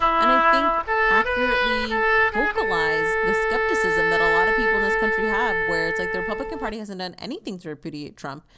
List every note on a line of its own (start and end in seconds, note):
0.00 0.83 E4
0.87 1.24 A4
1.24 1.87 B4
1.90 2.32 A4
2.32 2.53 G#4
2.54 6.72 A4